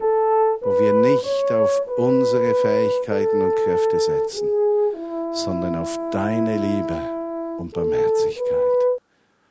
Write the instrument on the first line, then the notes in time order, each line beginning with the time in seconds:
horn
0.00 A4
0.62 B4
1.23 C#5
1.87 B4
3.08 A4
4.33 G#4
4.93 E4
7.72 A4
8.36 B4